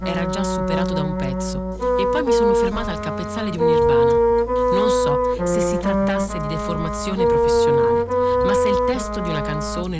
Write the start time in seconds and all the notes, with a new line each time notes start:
0.00 F#3
1.78 B3
2.25 A#3
2.70 G#3
3.57 A#3
4.46 B3
5.38 F3
5.82 G3
6.27 G#3
7.16 A#3
8.07 B3
8.93 G#3